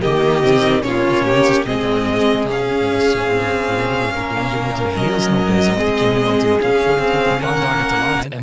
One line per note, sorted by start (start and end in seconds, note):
0.00 0.84 D#3
0.00 0.42 A#3
0.00 0.82 G4
0.00 0.82 D#5
0.43 0.82 C4
0.82 1.66 A#3
0.82 1.64 C#4
0.82 1.24 F4
0.82 1.64 C#5
1.24 1.65 G4
1.65 2.49 G#3
1.65 2.47 C4
1.65 4.13 G#4
1.65 2.47 D#5
2.48 5.74 C#4
2.48 3.27 C#4
2.48 4.96 F5
3.27 4.09 C4
4.09 4.92 A#3
4.09 5.78 A#4
4.95 5.77 F#3
4.95 6.60 D#5
5.74 6.59 G#3
5.74 6.56 C4
5.74 7.41 G#4
6.60 6.98 C#4
6.60 8.23 C#4
6.60 7.41 F5
6.98 7.39 C4
7.41 8.23 A#3
7.41 8.23 A#4
7.41 8.23 F#5